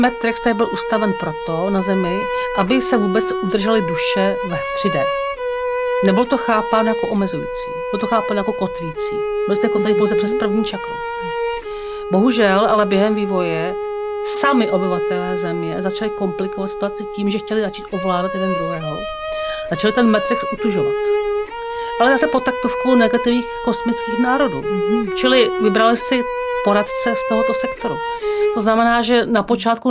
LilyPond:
\new Staff \with { instrumentName = "violin" } { \time 4/4 \tempo 4 = 67 ais'2 b'4 fis'4 | b'4 cis''4 b'4 ais'4 | b'2 gis'2 | ais'4 gis'2.~ |
gis'1 | cis''4 dis''4 cis''4 gis'4 | ais'4 b'4 ais'4. gis'8 | fis'4 b'4 c''4 ais'8 gis'8 | }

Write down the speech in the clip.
Matrix tady byl ustaven proto na Zemi, aby se vůbec udržely duše ve 3D. Nebylo to chápáno jako omezující, bylo to chápáno jako kotvící. Bylo to kotvení pouze přes první čakru. Bohužel, ale během vývoje sami obyvatelé země začali komplikovat situaci tím, že chtěli začít ovládat jeden druhého. Začali ten Matrix utužovat. Ale zase pod taktovkou negativních kosmických národů. Mm-hmm. Čili vybrali si poradce z tohoto sektoru. To znamená, že na počátku